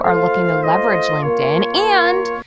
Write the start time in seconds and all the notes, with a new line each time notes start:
0.00 A3 F4 C5 F5
0.62 D#5
1.22 A#3 A#4 C#5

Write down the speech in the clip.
are looking to leverage LinkedIn and